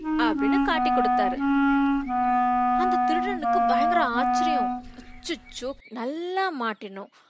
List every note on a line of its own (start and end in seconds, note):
0.00 0.34 D#4
0.34 0.68 C#4
0.70 1.35 B3
1.35 2.04 C#4
2.05 3.39 B3
3.39 4.08 A#3
4.12 4.80 B3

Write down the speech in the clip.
அப்படின்னு காட்டி கொடுத்தாரு. அந்த திருடனுக்கு பயங்கர ஆச்சரியம். அச்சுச்சோ நல்லா மாட்டினோம்